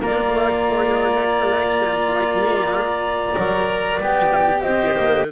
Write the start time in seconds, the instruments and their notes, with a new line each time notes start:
0.00 double bass A#3, cello F4, clarinet D5, flute A#5
3.35 double bass F#3, cello A#4
4.00 double bass B3, cello G4, flute G5
4.61 double bass C4, clarinet C5, flute D#5
4.99 double bass A#3